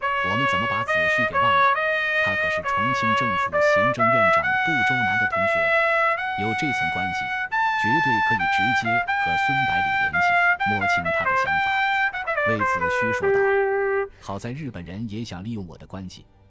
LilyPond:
\new Staff \with { instrumentName = "trumpet" } { \time 4/4 \tempo 4 = 136 cis''2 dis''4 cis''4 | dis''2 cis''2 | d''4 e''4 fis''2 | e''2 fis''2~ |
fis''4 a''2 g''4 | f''8 g''2~ g''8 f''4 | g''8 f''8 e''8 c''8 g''4. fis''16 e''16 | d''8 c''8 b'4 g'2 | }